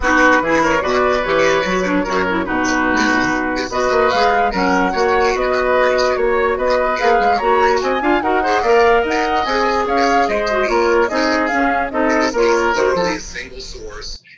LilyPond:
<<
  \new Staff \with { instrumentName = "flute" } { \time 4/4 \tempo 4 = 146 b'4. cis''8 d''4 cis''4~ | cis''2 b'2~ | b'4 dis''4 f''4 fis''4~ | fis''4 dis''2 cis''4 |
dis''4 f''4 ais''4 gis''4 | fis''4 f''4 fis''4 gis''4 | f''4 dis''4 cis''4 dis''4 | f''4 dis''4 cis''4 c''4 | }
  \new Staff \with { instrumentName = "oboe" } { \time 4/4 fis'4 gis'8 ais'8 b'2~ | b'4 ais'4 fis'2~ | fis'4 b'2 ais'4 | cis''4 b'2 cis''4 |
b'2 cis''4 dis''8 f''8 | ais'8 c''8 d''4 dis''2 | cis''4 c''4 ais'4 gis'4~ | gis'4 a'4 ais'4. a'8 | }
  \new Staff \with { instrumentName = "clarinet" } { \time 4/4 dis'4 e'4 fis'4 g'4 | fis'8 d'8 fis'8 e'8 dis'2~ | dis'4 fis'4 gis'4 cis'4 | fis'1~ |
fis'4 gis'4 fis'4. f'8 | fis'8 gis'8 ais'2 gis'4~ | gis'4. fis'8 f'4 dis'4 | cis'4 dis'4 f'4 fis'8 f'16 dis'16 | }
  \new Staff \with { instrumentName = "bassoon" } { \time 4/4 b4 e4 b,4 e4 | fis4 fis,4 b,2~ | b,4 b8 ais8 gis4 fis4 | ais4 b2 ais4 |
b4 ais8 gis8 ais4 c'8 d'8 | dis'4 ais4 dis'4 c'4 | cis'4 gis4 ais4 c'4 | cis'4 c'4 ais4 dis8 f8 | }
>>